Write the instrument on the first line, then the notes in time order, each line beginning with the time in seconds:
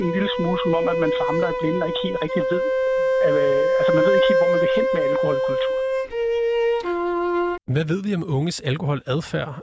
violin
0.00 B4
2.27 C5
6.10 A#4
6.84 F4